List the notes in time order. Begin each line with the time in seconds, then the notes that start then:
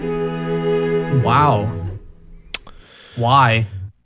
0.00 E3 B3 G#4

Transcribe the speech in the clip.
Wow. Why?